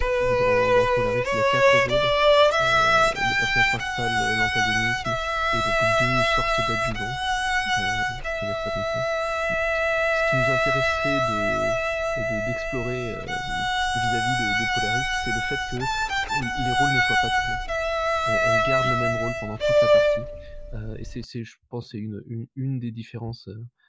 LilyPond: \new Staff \with { instrumentName = "violin" } { \time 4/4 \tempo 4 = 95 b'2 cis''4 d''4 | e''4 g''4 fis''2 | e''2. fis''4~ | fis''4 e''2.~ |
e''1~ | e''4 fis''2.~ | fis''4 a''8 g''16 a''16 fis''2 | e''2. d''4 | }